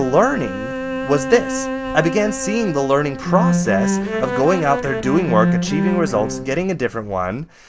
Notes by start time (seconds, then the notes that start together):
0.00 C4
3.25 F3
3.67 G3
4.05 A3
4.24 B3
4.44 C4
4.63 B3
4.86 A3
5.03 G3
5.26 F3
5.67 G3
6.07 C3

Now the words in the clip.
learning was this. I began seeing the learning process of going out there, doing work, achieving results, getting a different one,